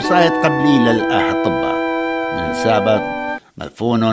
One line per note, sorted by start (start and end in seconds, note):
0.00 0.97 D#4
0.00 0.97 F#4
0.00 3.38 B4
0.00 0.98 A5
0.97 2.42 E4
0.97 2.90 E4
0.97 3.38 G5
2.45 3.38 B3
2.90 3.38 D4